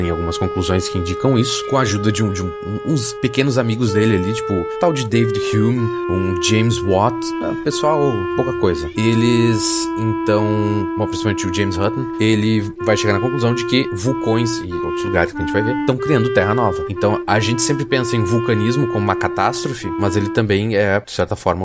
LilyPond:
\new Staff \with { instrumentName = "clarinet" } { \time 4/4 \tempo 4 = 94 gis'1~ | gis'2 a'2 | g'4 f'2 e'4 | f'2 e'2~ |
e'1 | f'2 e'4 f'4 | d'4 g'4. f'8 e'4 | f'2. e'4 | }